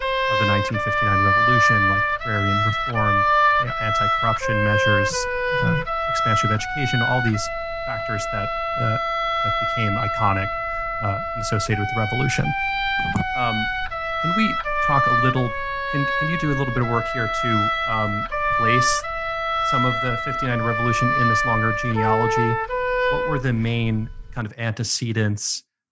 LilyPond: \new Staff \with { instrumentName = "oboe" } { \time 4/4 \tempo 4 = 82 c''4 d''2 e''4 | d''4 e''4 c''4 b'4 | e''4 fis''4 e''2~ | e''1 |
fis''4 g''4 fis''4 e''4 | d''4 cis''2 e''4~ | e''4 d''4 e''2 | d''2 a'4 b'4 | }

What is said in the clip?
of the 1959 revolution, like agrarian reform, you know, anti-corruption measures, uh, mm-hmm. expansion of education, all these factors that uh, that became iconic uh, and associated with the revolution. Um, can we talk a little? Can can you do a little bit of work here to um, place some of the 59 revolution in this longer genealogy? what were the main kind of antecedents